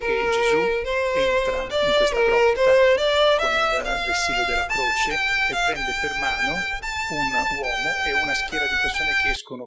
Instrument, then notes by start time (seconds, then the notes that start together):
violin
0.00 A#4
0.84 C5
1.70 D5
2.12 A#4
2.56 C5
2.97 D5
3.38 E5
3.84 F5
4.69 A5
5.10 G5
5.53 F5
5.75 G5
6.81 A5
7.63 G5
8.51 F#5
8.93 G5